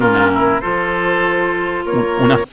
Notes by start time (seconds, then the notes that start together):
0.00 A#3 C#4 F4 A#4
0.34 E4
0.60 F3 F4 A4 C5
1.84 A#3 A#4 C#5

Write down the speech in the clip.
una, una,